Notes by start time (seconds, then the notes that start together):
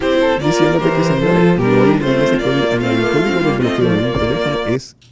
0.00 C4 E4 G4 C5
0.20 A4
0.39 A#3 F4 A#4 D5
0.78 E3 G4 C5
1.19 F3 F4 A4
1.57 G3 G4 A#4
1.64 D4
1.99 A3 C4 F4 C5
2.38 A#3 D5
2.77 A3 C4 F5
3.00 A#3
3.24 C4
3.40 G3 A#3
3.59 A3 C4 D#5
3.80 F3 A3 D5
3.99 A#3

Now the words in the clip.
diciéndote que, señores, no le den ese código a nadie. El código de bloqueo de un teléfono es